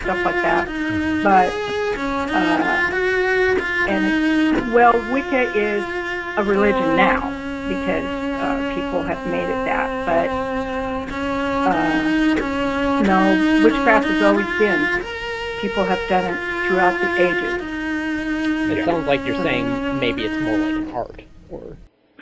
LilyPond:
\new Staff \with { instrumentName = "cello" } { \time 4/4 \tempo 4 = 92 f'4 dis'4 gis'4 cis'8 dis'8 | f'8 fis'4 f'8 dis'4 f'4~ | f'2 c'4 cis'4~ | cis'2 c'2~ |
c'4 cis'4 dis'4 cis'4 | dis'4 cis'8 dis'8 f'4 ais'4~ | ais'4 f'2 dis'4~ | dis'4 cis'2 dis'4 | }